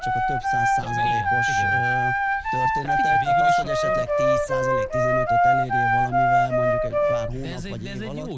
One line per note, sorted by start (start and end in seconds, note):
0.00 0.41 F#5
0.42 0.83 G5
0.85 1.24 G#5
1.24 2.43 G5
2.43 2.84 A5
2.87 3.25 G5
3.25 3.65 F5
3.66 4.06 D#5
4.07 4.47 D5
4.48 4.89 C5
4.90 5.26 D#5
5.26 5.66 F5
5.69 6.09 G5
6.11 6.49 F5
6.49 6.90 D#5
6.91 7.32 D5